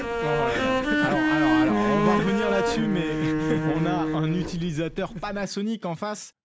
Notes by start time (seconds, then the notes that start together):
0.00 A#3
0.57 C4
0.84 D4
1.12 D#4
1.67 G#3
2.22 A#3
2.77 D#3